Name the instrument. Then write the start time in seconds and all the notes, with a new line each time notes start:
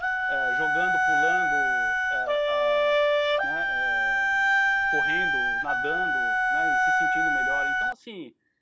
clarinet
0.00 F#5
2.26 D5
3.38 G5
5.67 F#5